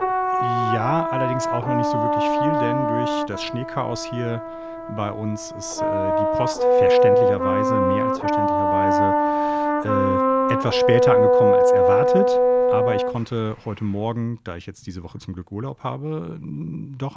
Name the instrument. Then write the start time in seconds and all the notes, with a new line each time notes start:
trombone
0.00 F#4
0.79 E4
1.64 D4
3.29 E4
5.76 D#4
6.55 B3
7.37 C4
8.22 D4
9.84 C4
10.68 B3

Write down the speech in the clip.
Ja, allerdings auch noch nicht so wirklich viel, denn durch das Schneechaos hier bei uns ist äh, die Post verständlicherweise, mehr als verständlicherweise, äh, etwas später angekommen als erwartet. Aber ich konnte heute Morgen, da ich jetzt diese Woche zum Glück Urlaub habe, doch